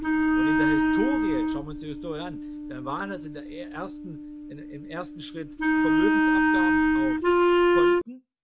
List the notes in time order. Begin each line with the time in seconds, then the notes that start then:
0.00 D#4
1.59 D4
5.59 D#4
7.21 F4